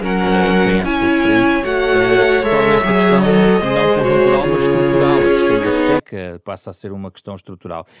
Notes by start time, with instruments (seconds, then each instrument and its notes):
0.00 cello F#3, viola C#4, violin A#4 F#5
0.82 cello C#4, viola E4, violin C#5 G#5
1.63 cello A3, viola F#4, violin F#5
2.42 cello G#3, viola A4, violin E5
2.83 cello F#3, viola G#4
3.20 viola A4, violin D#5
3.60 cello G#3, viola G#4, violin C5
3.99 viola F#4, violin C#5
4.41 cello C#3, viola F4, violin G#4
5.23 cello C#4
5.59 cello B3, viola D#4